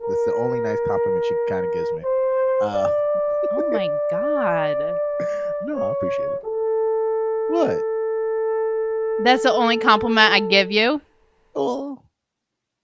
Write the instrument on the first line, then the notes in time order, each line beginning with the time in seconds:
horn
0.00 A#4
2.02 C5
2.72 D5
5.73 C#5
6.43 A4